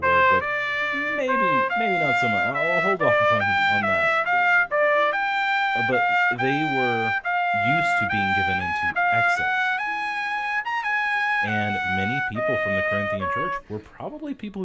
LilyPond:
\new Staff \with { instrumentName = "trumpet" } { \time 4/4 \tempo 4 = 141 c''4 d''2 c''4 | f''2 e''4 d''4 | g''4 e''4 f''4 d''4 | g''2 f''4 g''4~ |
g''4 f''2 g''4~ | g''16 gis''8. f''4 fis''4 gis''4~ | gis''4 ais''8 gis''4. fis''4~ | fis''4 dis''2 cis''4 | }